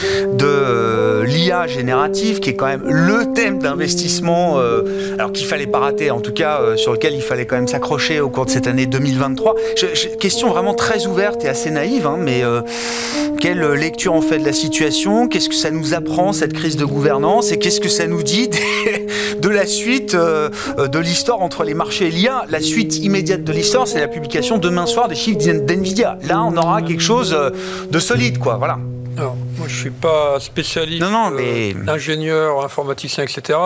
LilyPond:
\new Staff \with { instrumentName = "tuba" } { \time 4/4 \tempo 4 = 64 g4 b4 g4 c'4 | f4 g4 gis4 a4 | b4 c'4 a4 ais4~ | ais2 d'8 ais8 dis'4~ |
dis'4 dis4 gis2~ | gis2 cis'4 gis4 | dis4 gis8 ais8 b8 ais8 gis8 fis8 | e4 fis4 b,2 | }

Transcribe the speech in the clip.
de euh, l'IA générative, qui est quand même le thème d'investissement, euh, alors qu'il fallait pas rater, en tout cas sur lequel il fallait quand même s'accrocher au cours de cette année 2023. question vraiment très ouverte et assez naïve, hein, mais quelle lecture on fait de la situation? Qu'est-ce que ça nous apprend cette crise de gouvernance? Et qu'est-ce que ça nous dit de la suite de l'histoire entre les marchés et l'IA La suite immédiate de l'histoire, c'est la publication demain soir des chiffres d'NVIDIA. Là, on aura quelque chose euh, de solide, quoi. Voilà. Alors, moi, je suis pas spécialiste, non, euh, ingénieur, informaticien, etc.